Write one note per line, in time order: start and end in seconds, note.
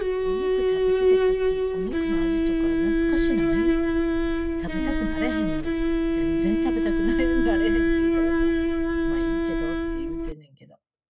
0.00 1.87 F#4
1.92 4.67 E4
4.67 5.61 D#4
5.64 10.32 E4